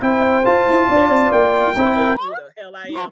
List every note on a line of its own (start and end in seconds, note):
0.00 0.44 C4
0.00 0.43 E4
0.00 0.88 C5
0.00 0.45 G5
0.45 1.74 F4
0.45 0.66 F4
0.45 1.31 A5
0.66 0.88 E4
0.88 1.09 D4
0.88 1.74 D5
1.09 1.30 C4
1.31 1.75 A#3
1.31 2.17 G5
1.75 2.17 C4
1.75 2.17 E4
1.75 1.96 C5
1.96 2.17 A#4